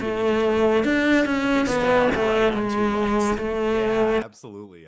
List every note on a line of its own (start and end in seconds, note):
0.00 0.84 A3
0.84 1.25 D4
1.25 1.66 C#4
1.66 2.09 B3
2.15 2.53 A3
2.53 3.37 G#3
3.38 4.22 A3